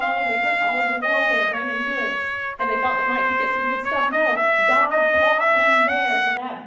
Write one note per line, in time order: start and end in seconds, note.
0.00 1.01 F5
1.01 1.53 D#5
1.53 2.55 C#5
2.59 3.84 C5
3.84 4.10 C#5
4.11 4.36 D#5
4.36 4.87 E5
4.90 5.39 D#5
5.39 5.88 E5
5.88 6.37 F#5